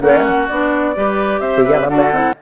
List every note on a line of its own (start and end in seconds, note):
0.00 0.47 A#3
0.00 0.48 C#4
0.00 0.95 F#4
0.00 0.47 F#5
0.47 0.96 B3
0.47 0.95 D4
0.47 1.39 D5
0.95 1.39 G3
0.95 1.88 G4
0.95 1.40 B4
1.39 1.86 C4
1.39 1.63 C5
1.39 1.86 E5
1.64 1.87 B4
1.87 2.11 D4
1.87 2.12 F#4
1.87 2.33 A4
1.87 2.33 F#5
2.11 2.33 C4
2.11 2.33 E4